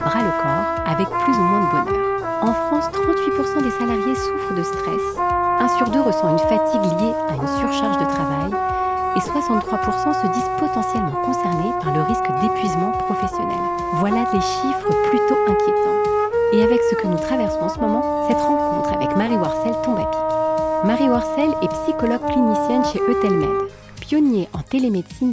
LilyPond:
\new Staff \with { instrumentName = "trombone" } { \time 4/4 \tempo 4 = 81 e'4. f'4 g'8 e'4 | g'2. f'4 | dis'2 cis'4. fis'8~ | fis'8 f'8 fis'2 f'4 |
fis'2 f'4 fis'4 | gis'2 ais'4 dis'4 | d'2 dis'2~ | dis'2 d'4 g'4 | }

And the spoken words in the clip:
bras le corps, avec plus ou moins de bonheur. En France, 38% des salariés souffrent de stress, un sur deux ressent une fatigue liée à une surcharge de travail, et 63% se disent potentiellement concernés par le risque d'épuisement professionnel. Voilà des chiffres plutôt inquiétants. Et avec ce que nous traversons en ce moment, cette rencontre avec Marie Warcel tombe à pic. Marie Warcel est psychologue clinicienne chez Eutelmed. Pionnier en télémédecine